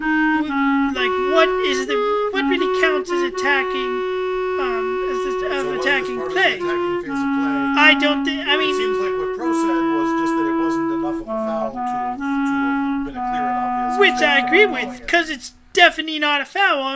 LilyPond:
\new Staff \with { instrumentName = "clarinet" } { \time 4/4 \tempo 4 = 128 dis'4 cis'4 fis'2 | gis'4 cis'8 fis'4 f'8 fis'4~ | fis'1~ | fis'2 f'4 cis'4~ |
cis'2 fis'2 | e'1 | a4 b4 cis'2 | b1 | }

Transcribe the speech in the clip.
Like, what is the what really counts as attacking, um, as this, Right, of so was this attacking part play? of the attacking phase of play? I don't. Th- I mean, it seems like what Pro said was just that it wasn't enough of a foul to have to have been a clear and obvious. which I agree with, calling it. because it's definitely not a foul.